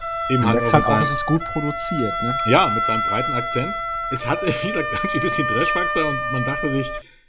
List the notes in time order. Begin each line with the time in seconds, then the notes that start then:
0.00 E5
0.46 D5
1.39 E5
4.19 D5